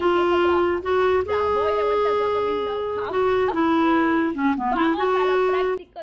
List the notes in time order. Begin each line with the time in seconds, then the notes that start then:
0.00 F4
0.82 F#4
1.25 G#4
3.10 F#4
3.52 E4
4.34 C#4
4.56 B3
4.75 E4
4.96 F#4